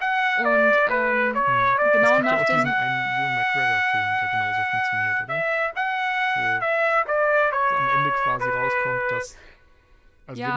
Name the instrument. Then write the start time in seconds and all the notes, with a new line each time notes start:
trumpet
0.00 F#5
0.44 D5
0.89 B4
1.34 C#5
1.78 D5
2.22 E5
2.65 F#5
5.28 E5
5.75 F#5
6.61 E5
7.07 D5
7.51 C#5
8.39 B4